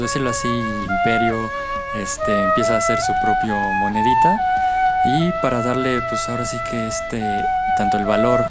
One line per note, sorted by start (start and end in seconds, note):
0.01 0.88 C#5
0.88 1.30 F5
1.30 2.17 C#5
2.17 2.58 D#5
2.58 3.02 E5
3.02 3.45 F#5
3.47 3.91 G#5
3.93 4.36 A5
4.36 5.18 F#5
5.18 7.14 E5
7.18 8.04 F#5
8.04 8.47 E5